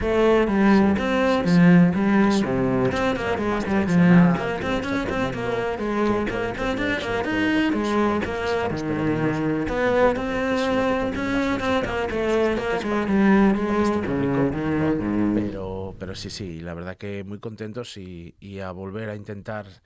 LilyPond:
\new Staff \with { instrumentName = "cello" } { \time 4/4 \tempo 4 = 124 a4 g4 c'4 f4 | g4 c4 c'8 ais8 gis8 g8 | f4 ais8 c'8 cis'8 c'8 ais4 | gis4 ais8 c'8 d'8 ais8 dis'4 |
gis4 ais4 dis2 | b4 c'2 cis'4 | c'8 ais8 a4 ais8 gis8 g4 | gis4 cis4 dis4 gis,4 | }